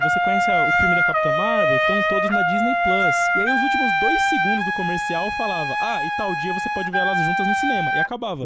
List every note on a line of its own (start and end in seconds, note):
0.00 1.13 F5
1.13 2.29 D#5
2.31 3.46 F5
3.46 4.58 G5
4.58 6.89 G#5
6.92 8.08 G5